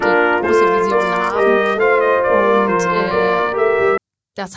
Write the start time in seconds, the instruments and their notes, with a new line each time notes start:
0.00 tuba A#3, trombone D4, horn F4, trumpet A#4
0.42 tuba A3, trombone F4, trumpet C5
0.90 tuba A#3, horn A#4, trumpet D5
1.34 tuba G3, trombone G4, trumpet D#5
1.75 tuba A3, trombone F4, horn C5, trumpet F5
2.00 trumpet D#5
2.23 tuba A#3, trumpet D5
2.44 horn A#4
2.67 tuba F3, trumpet C5
2.88 horn A4
3.10 tuba A#3, horn A#4, trumpet D5
3.52 tuba A3, trombone G4, trumpet E5
3.79 tuba G3